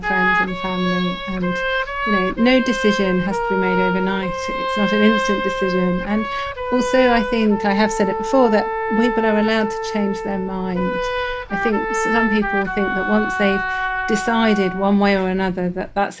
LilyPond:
\new Staff \with { instrumentName = "oboe" } { \time 4/4 \tempo 4 = 128 gis'4 cis''2 c''4 | cis''4 c''2 ais'4~ | ais'4 c''2.~ | c''4 cis''4 b'2 |
a'1~ | a'2. b'4~ | b'8 g'8 a'4. g'8 fis'4~ | fis'1 | }